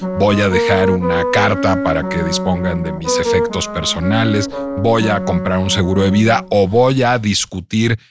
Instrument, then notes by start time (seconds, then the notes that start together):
bassoon
0.00 F#3
0.26 G#3
0.49 A#3
0.99 B3
1.49 C#4
2.00 F#3
3.03 B3
3.23 A#3
3.48 G#3
3.98 C#4
4.50 C#3
4.99 F#3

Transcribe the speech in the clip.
voy a dejar una carta para que dispongan de mis efectos personales, voy a comprar un seguro de vida o voy a discutir